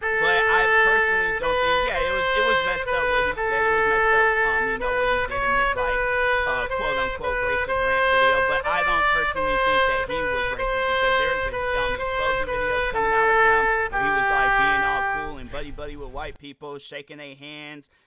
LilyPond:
\new Staff \with { instrumentName = "oboe" } { \time 4/4 \tempo 4 = 125 a'2. b'4 | c''2 b'4 a'4~ | a'2 b'4 cis''4 | b'2 c''4 b'4 |
c''2 d''4. c''8~ | c''4 b'4 c''2 | b'4 c''4 b'4 a'4~ | a'4 g'2. | }